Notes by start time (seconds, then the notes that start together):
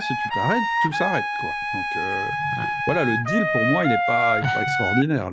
0.00 G#5
0.30 A#5
0.91 G#5
3.25 D#5
3.83 F5
4.43 F#5